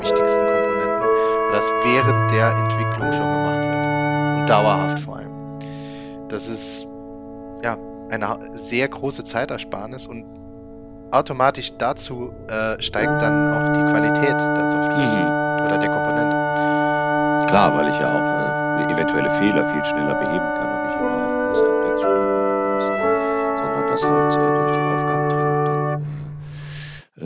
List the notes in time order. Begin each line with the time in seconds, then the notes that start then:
0.00 G#3 E4 B4 E5
1.00 A3 A4 C#5
2.00 A2
3.00 D3 D4 F#5
4.99 A3 C#4 E5
12.97 D3 D4 F#5
18.99 D4
19.99 C#4
21.00 B3 B4
21.53 A3
22.01 G3 E5
22.99 A3 C#4 A4
24.00 D3 F#4 D5